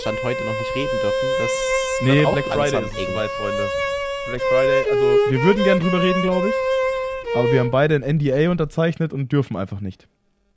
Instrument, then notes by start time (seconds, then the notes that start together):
violin
0.00 C5
2.92 C#5
4.38 C5
4.85 G#4
5.33 A#4
5.56 C5
5.82 C#5
6.30 C5
7.24 A#4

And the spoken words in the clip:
Stand heute noch nicht reden dürfen. Das nee, Black Friday ist eng. soweit, Freunde. Black Friday, also wir würden gern drüber reden, glaube ich. Aber wir haben beide ein NDA unterzeichnet und dürfen einfach nicht.